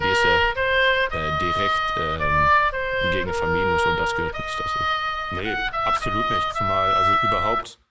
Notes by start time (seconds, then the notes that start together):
0.00 A#4
0.55 C5
1.10 D#5
2.19 D5
2.72 C5
3.26 A#4
4.33 D#5
5.43 F#5
5.72 E5
6.00 D#5
6.54 E5